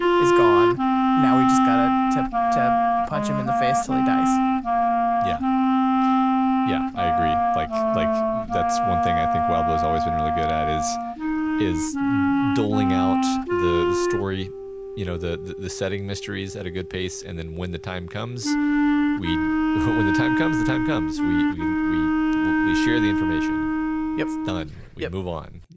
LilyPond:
\new Staff \with { instrumentName = "clarinet" } { \time 4/4 \tempo 4 = 78 f'4 c'2 ais4 | gis8 ais8 c'4 ais4 c'4~ | c'4 ais4 a4 ais4~ | ais2~ ais8 dis'4 cis'8~ |
cis'8 c'4 f'4 g'4.~ | g'1 | d'4 dis'2~ dis'8 d'8 | dis'1 | }